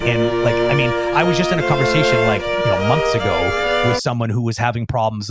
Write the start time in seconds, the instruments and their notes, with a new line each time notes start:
0.00 cello A#2, viola F4, violin A#4 D5
0.78 cello A#3
1.20 violin D#5
1.59 cello A3, violin C5 F5
2.37 cello A#3, violin A#4 D5
2.78 viola G4, violin D#5
3.18 viola G#4, violin D5 F5
3.62 cello B3